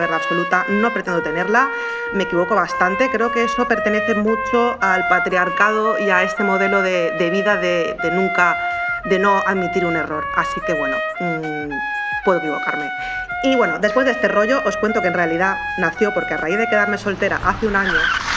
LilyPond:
\new Staff \with { instrumentName = "trumpet" } { \time 4/4 \tempo 4 = 113 cis''4 c''4 ais'2~ | ais'4 c''4 cis''4 dis''4 | c''4 f''4 cis''4 dis''4 | f''4 dis''2 f''4~ |
f''4 dis''4 f''4 cis''4 | dis''4 f''8 fis''8 gis''4 fis''4~ | fis''4 f''4 dis''2 | f''8 fis''8 gis''4 fis''4 f''4 | }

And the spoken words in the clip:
verdad absoluta, no pretendo tenerla, me equivoco bastante, creo que eso pertenece mucho al patriarcado y a este modelo de, vida de, nunca, de no admitir un error. Así que, bueno, mm, puedo equivocarme. Y bueno, después de este rollo, os cuento que en realidad nació porque a raíz de quedarme soltera hace un año,